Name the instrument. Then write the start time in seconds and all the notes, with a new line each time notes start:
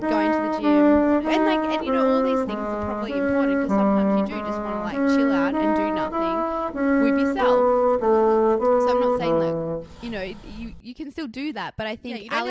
bassoon
0.00 D#4
0.61 D4
1.22 D#4
1.85 C4
2.46 G#3
3.07 C#4
3.67 G3
4.29 G#3
4.90 C#4
5.51 D#4
6.11 E4
6.73 C#4
7.37 B3
8.00 A3
8.58 B3
9.19 E3